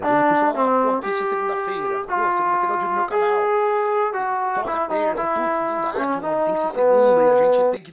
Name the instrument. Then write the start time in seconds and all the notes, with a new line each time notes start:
trombone
0.03 D4
0.54 C4
1.02 G4
2.08 F4
3.10 G#4
4.13 F#4
4.66 E4
4.89 D#4
5.16 E4
5.96 C#4
6.22 D#4
6.74 B3